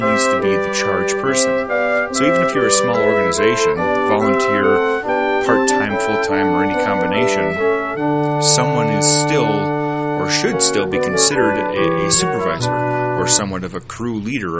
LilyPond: <<
  \new Staff \with { instrumentName = "trumpet" } { \time 4/4 \tempo 4 = 143 e''4 d''2 e''4 | f''4 e''4 d''4 e''4 | c''4 d''4 e''4 fis''4 | g''4 a''4 g''4 fis''4~ |
fis''4 e''2 fis''4~ | fis''1~ | fis''2 d''4 b'4 | cis''2 b'2 | }
  \new Staff \with { instrumentName = "horn" } { \time 4/4 c''4 b'2 c''4 | d''4 c''4 b'2 | a'4 g'2 a'4 | g'2 a'2 |
b'2 a'2~ | a'1~ | a'4 fis'2 b'4~ | b'4 ais'4 fis'2 | }
  \new Staff \with { instrumentName = "trombone" } { \time 4/4 g'1~ | g'2. e'4~ | e'4 d'4 c'2 | d'4 c'8 d'8 e'4 d'4~ |
d'2 cis'4 d'4~ | d'1~ | d'4 cis'4 b8 cis'8 d'4 | g'4 fis'8 e'8 d'2 | }
  \new Staff \with { instrumentName = "tuba" } { \time 4/4 c'4 g2 c'4 | b4 c'4 g4 gis4 | a4 b4 c'4 a4 | b4 c'4 cis'4 d'4 |
b4 g4 a4 d4~ | d1~ | d4 ais4 b8 a8 g8 fis8 | e4 fis4 b,2 | }
>>